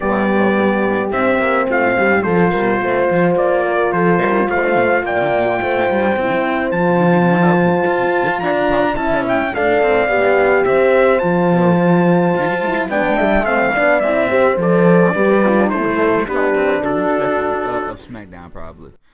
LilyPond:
<<
  \new Staff \with { instrumentName = "trumpet" } { \time 4/4 \tempo 4 = 107 d''2 e''4 f''4 | c''2 d''4 c''4 | f''4 g''2. | a''2. ais''4 |
a''8 g''8 f''2 e''4 | a''2. g''4 | f''4 e''4 d''2 | c''4 b'4 a'2 | }
  \new Staff \with { instrumentName = "horn" } { \time 4/4 g'2. f'8 g'8 | a'8 ais'8 c''4. ais'8 a'8 ais'8 | c''4 d''4 c''2~ | c''2. d''4 |
e''4 d''2 c''4~ | c''2. d''8 e''8~ | e''8 d''4 c''4. b'4 | a'4 g'4 fis'2 | }
  \new Staff \with { instrumentName = "horn" } { \time 4/4 b2 c'2 | f'1~ | f'2. e'4 | f'1 |
e'4 a'4 g'2 | f'2~ f'8 e'8 d'4 | c'8 d'8 e'8 g'8 a'4 g'8 f'8 | e'4 d'2. | }
  \new Staff \with { instrumentName = "cello" } { \time 4/4 g2 c'8 ais8 a8 g8 | f8 g8 a8 f8 ais4 f8 g8 | a4 ais4 a8 g8 c'4 | f2 f'4 d'4 |
cis'4 d'8 c'8 b4 c'4 | f2 f'4 b8 g8 | a8 b8 c'4 f4 g4 | a4 b8 c'8 d'2 | }
>>